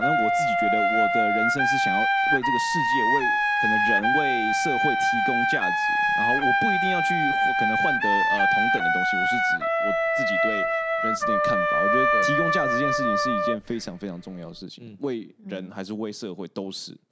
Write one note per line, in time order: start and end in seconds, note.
0.00 1.58 F5
1.58 2.38 G5
2.42 3.20 A#5
3.20 4.00 G#5
4.02 5.60 G5
5.60 6.40 G#5
6.40 8.00 G5
8.00 8.38 A5
8.38 8.78 G5
8.79 9.59 F#5
9.60 11.20 E5
11.20 13.60 D5